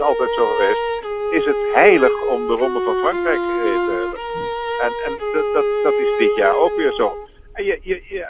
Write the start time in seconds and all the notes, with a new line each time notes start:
0.00 A#4
1.02 G#4
2.60 F#4
3.11 F4
4.15 A#4
5.18 G#4